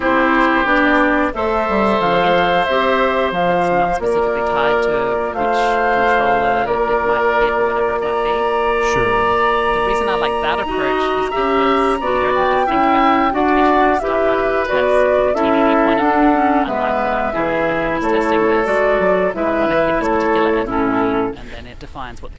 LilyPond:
<<
  \new Staff \with { instrumentName = "flute" } { \time 4/4 \tempo 4 = 90 c''4 d''4 e''4 f''4 | e''4 f''4 d''2 | f''2 d''2 | ais''1~ |
ais''2~ ais''8 g''4. | fis''4 e''4 d''4 e''4 | fis''4 e''2 cis''4 | d''4 e''4 cis''4 a'4 | }
  \new Staff \with { instrumentName = "oboe" } { \time 4/4 g'2 c''2~ | c''2 ais'2 | c''2 ais'2 | d''1 |
dis''4 e''4 d''4 e''4 | d''4 b'2 a'4~ | a'4 b'4 gis'4 a'4~ | a'4 b'4 a'4 e'4 | }
  \new Staff \with { instrumentName = "clarinet" } { \time 4/4 e'4 d'4 a'2 | g'4 f'2.~ | f'1~ | f'1 |
fis'4 g'4 fis'4 e'4 | fis'4 g'4 fis'4 e'4 | d'8 cis'8 b4 e'2 | fis'4 e'2 cis'4 | }
  \new Staff \with { instrumentName = "bassoon" } { \time 4/4 c'4 b4 a8 g8 f4 | c'4 f4 ais2 | a2 ais2~ | ais1 |
dis'4 cis'4 b4 cis'4 | d'4 e'4 b4 cis'4 | d'4 gis4 e4 a4 | gis8 fis8 gis8 e8 a4 a,4 | }
>>